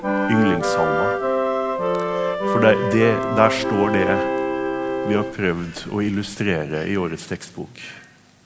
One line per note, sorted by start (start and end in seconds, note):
0.00 0.30 G3
0.00 0.58 D4
0.00 0.27 B4
0.00 0.60 G5
0.27 0.59 A3
0.27 0.57 C#5
0.57 1.19 B3
0.57 1.77 G4
0.57 1.16 D5
0.57 1.19 F5
1.19 1.77 C4
1.19 2.37 C5
1.19 1.77 E5
1.77 2.37 F3
1.77 2.37 A4
1.77 2.96 D5
2.37 2.99 G3
2.37 3.58 G4
2.37 2.96 B4
2.97 5.36 C3
2.97 3.56 C5
2.97 3.59 E5
3.58 5.37 E4
3.58 5.36 G4
3.58 5.37 C5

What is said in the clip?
yndlingssalmer. For det, det, der står det vi har prøvd å illustrere i årets tekstbok.